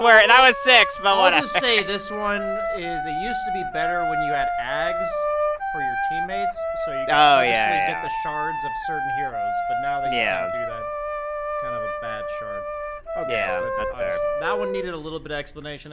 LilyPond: \new Staff \with { instrumentName = "flute" } { \time 4/4 \tempo 4 = 129 a'8 b'8 cis''4 d''2~ | d''4 e''4 fis''2 | f''2 e''4 d''4 | g''4. f''8 e''4. f''8 |
g''4 a''2 g''4 | f''2 e''4 d''4~ | d''1 | e''4 c''4 d''4 b'4 | }